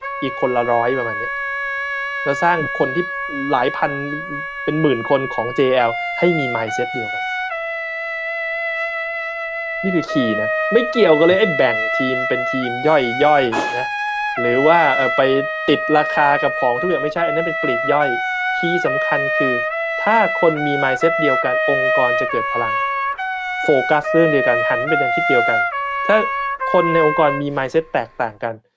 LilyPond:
\new Staff \with { instrumentName = "trumpet" } { \time 4/4 \tempo 4 = 70 cis''1~ | cis''2~ cis''8. f''4 fis''16~ | fis''8. e''2. dis''16~ | dis''8. e''2 fis''4 gis''16~ |
gis''8. e''4 dis''2~ dis''16 | e''4 fis''4 dis''4 e''4 | fis''8 e''8 dis''4 cis''4 fis''4 | dis''4 f''4 cis''4 c''4 | }